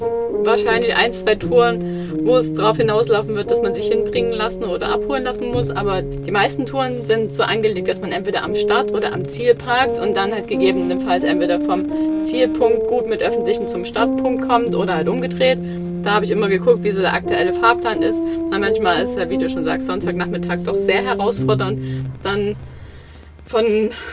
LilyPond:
\new Staff \with { instrumentName = "tuba" } { \time 4/4 \tempo 4 = 87 ais8 gis8 fis4 f4 dis4 | cis4 ais8 gis8 fis4 gis4 | cis2.~ cis16 fis8.~ | fis16 gis4 cis4 ais4 c'8.~ |
c'16 d'4 dis'4 a4 ais8.~ | ais16 c'4 f2~ f8.~ | f4 f'4 e'4 a8 b8 | c'4 f4 g4 c4 | }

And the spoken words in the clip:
wahrscheinlich ein, zwei Touren, wo es darauf hinauslaufen wird, dass man sich hinbringen lassen oder abholen lassen muss. Aber die meisten Touren sind so angelegt, dass man entweder am Start oder am Ziel parkt und dann halt gegebenenfalls entweder vom Zielpunkt gut mit öffentlichen zum Startpunkt kommt oder halt umgedreht. Da habe ich immer geguckt, wie so der aktuelle Fahrplan ist. Weil manchmal ist ja, wie du schon sagst, Sonntagnachmittag doch sehr herausfordernd, dann von